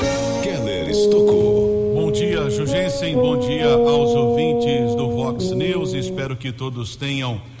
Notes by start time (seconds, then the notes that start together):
0.00 C#4
0.87 G#3
2.66 C#4
3.13 B3
3.58 A#3
5.37 F#3